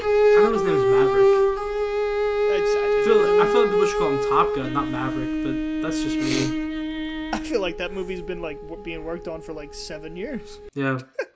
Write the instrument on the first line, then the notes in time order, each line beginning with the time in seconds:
viola
0.00 G#4
0.54 G4
1.56 G#4
4.62 D#4
7.65 G#4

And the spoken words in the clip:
I know his name is Maverick. I, feel, know I feel like people should call him Top Gun, not Maverick, but that's just me. I feel like that movie's been like w- being worked on for like seven years, Yeah,